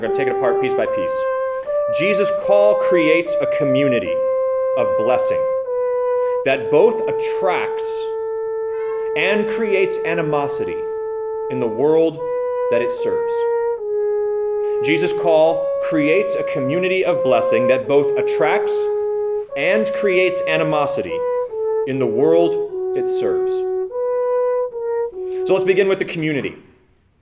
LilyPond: \new Staff \with { instrumentName = "horn" } { \time 4/4 \tempo 4 = 74 g'4 c''4 d''4 c''4 | d''4 c''2 b'4 | a'1~ | a'2. b'4 |
ais'4 gis'2 cis''4~ | cis''4 c''4 gis'2 | cis''2 b'8 a'8 gis'4 | fis'4. b'4 ais'8 fis'4 | }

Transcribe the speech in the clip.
we're going to take it apart piece by piece. Jesus' call creates a community of blessing that both attracts and creates animosity in the world that it serves. Jesus' call creates a community of blessing that both attracts and creates animosity in the world it serves. So let's begin with the community.